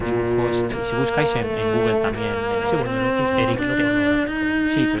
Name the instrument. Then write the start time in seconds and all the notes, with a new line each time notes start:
cello
0.00 A#2
0.72 A#3
1.43 A3
2.15 A#3
2.85 C4
3.57 D4
4.27 D#4